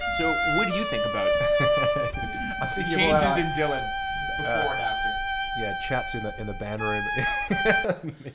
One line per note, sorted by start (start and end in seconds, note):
0.00 0.69 F5
0.69 2.12 D5
2.13 6.77 G5
6.77 7.49 G#5
7.51 7.85 G5